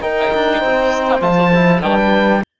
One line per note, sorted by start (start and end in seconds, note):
0.00 1.20 D#4
0.00 0.32 D#4
0.00 0.58 A#4
0.00 1.21 G5
0.34 0.63 D4
0.58 1.21 C4
0.58 1.80 C5
1.20 1.82 F3
1.20 1.51 F4
1.20 1.82 A5
1.54 1.82 E4
1.82 2.44 G3
1.82 2.43 D4
1.82 2.42 B4
1.82 2.42 G5